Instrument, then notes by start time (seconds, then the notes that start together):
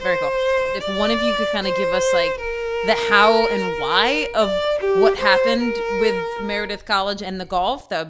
violin
0.00 C5
0.80 D5
1.62 C5
2.37 A#4
4.39 D5
4.80 G4
5.18 C5
5.58 A#4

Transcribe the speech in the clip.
Very cool. If one of you could kind of give us like the how and why of what happened with Meredith College and the golf, that would